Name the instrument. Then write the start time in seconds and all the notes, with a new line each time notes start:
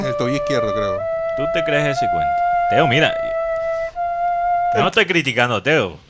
flute
0.00 D5
0.97 E5
1.94 F5
2.92 E5
3.94 F5